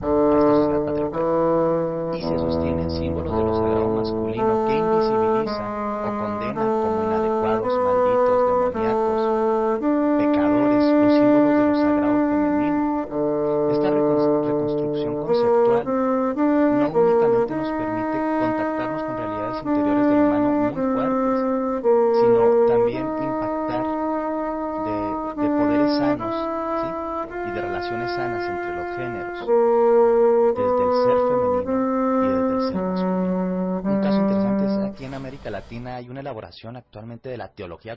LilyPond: \new Staff \with { instrumentName = "bassoon" } { \time 4/4 \tempo 4 = 55 d4 e4 e,4 a,4 | a4 gis4 a4 b4 | a4 d'2. | d2 ais8 c'8 d'8 ais8 |
dis'2 d'4 c'4 | ais4 dis'2~ dis'16 d'8. | e'4 f'2 ais4 | b4 c'4 fis4 g4 | }